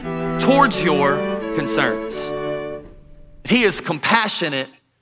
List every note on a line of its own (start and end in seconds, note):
0.00 0.72 E3
0.00 0.70 B3
0.00 0.72 G4
0.00 0.71 E5
0.71 1.07 F#3
0.71 2.80 A3
0.71 1.40 F#4
0.71 1.41 D5
1.08 1.41 G3
1.40 2.10 A3
1.40 2.10 E4
1.40 2.11 C#5
2.11 2.83 D3
2.11 2.81 F#4
2.11 2.83 D5